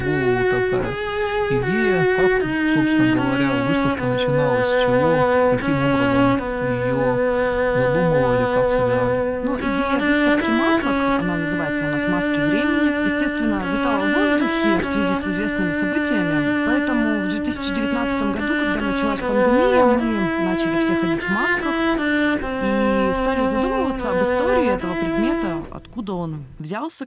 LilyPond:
\new Staff \with { instrumentName = "cello" } { \time 4/4 \tempo 4 = 75 fis'4 gis'4 fis'4 dis'4 | cis'4 b2 cis'4 | b1 | cis'8 d'8 e'8 cis'8 d'2~ |
d'4 cis'8 d'8 e'8 cis'8 d'4~ | d'2 cis'4 d'8 cis'8 | b4 e'4. f'8 e'8 d'8 | c'2 b4 e'4 | }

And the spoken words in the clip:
голову такая идея, как, собственно говоря, выставка начиналась, с чего, каким образом ее задумывали, как собирали? Ну, идея выставки масок, она называется у нас «Маски времени», естественно, витала в воздухе в связи с известными событиями. Поэтому в 2019 году, когда началась пандемия, мы начали все ходить в масках, и стали задумываться об истории этого предмета, откуда он взялся,